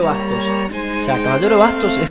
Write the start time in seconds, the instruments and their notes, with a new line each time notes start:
0.00 cello G3, viola A#3, violin C#5 A#5
0.69 cello G#3, viola D#4, violin C5 G#5
1.06 violin G5
1.38 cello A3, viola C4, violin F5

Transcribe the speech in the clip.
Bastos. O sea, caballero de bastos es